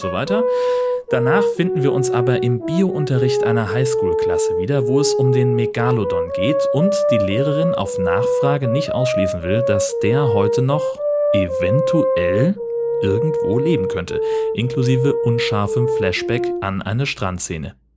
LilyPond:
\new Staff \with { instrumentName = "horn" } { \time 4/4 \tempo 4 = 115 cis''8 b'4. ais'4 fis'4~ | fis'4 e'8 fis'8 gis'4 a'4~ | a'4 gis'2 a'8 b'8 | cis''4 d''4 cis''4 b'4~ |
b'8 cis''8 dis''4 cis''4 ais'4~ | ais'8 c''8 d''4 c''2 | ais'2. a'4 | ais'2 a'4 f'4 | }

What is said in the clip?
so weiter. Danach finden wir uns aber im Biounterricht einer Highschool-Klasse wieder, wo es um den Megalodon geht und die Lehrerin auf Nachfrage nicht ausschließen will, dass der heute noch eventuell irgendwo leben könnte, inklusive unscharfem Flashback an eine Strandszene.